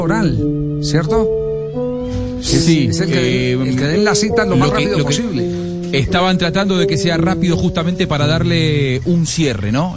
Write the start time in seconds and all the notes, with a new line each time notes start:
0.00 E3
0.35 D3
1.06 A3
1.73 B3
2.48 E3
3.19 F#3
3.91 G#3
4.29 A#3
4.62 B3
5.34 F3
6.07 F#3
6.76 G3
7.13 E3
7.48 F#3
8.19 B2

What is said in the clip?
oral, ¿cierto? Es, Sí, es el que, eh, el que den la cita lo más que- rápido lo que posible. Estaban tratando de que sea rápido justamente para darle un cierre, ¿no?